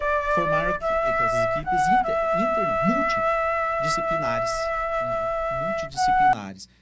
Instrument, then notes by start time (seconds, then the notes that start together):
flute
0.00 D5
0.80 E5
1.64 F#5
2.03 E5
5.94 F#5